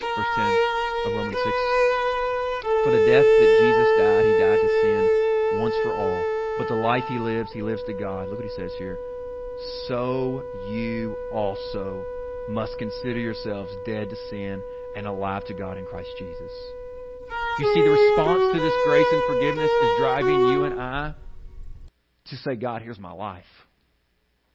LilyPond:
\new Staff \with { instrumentName = "violin" } { \time 4/4 \tempo 4 = 92 ais'2 b'2 | a'1~ | a'2.~ a'8 b'8~ | b'1~ |
b'1~ | b'1~ | b'2~ b'8 ais'8 gis'4 | fis'8 b'4. ais'4 fis'4 | }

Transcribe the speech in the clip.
Verse 10 of Romans 6. For the death that Jesus died, He died to sin once for all. But the life He lives, He lives to God. Look what He says here. So you also must consider yourselves dead to sin and alive to God in Christ Jesus. You see, the response to this grace and forgiveness is driving you and I to say, God, here's my life.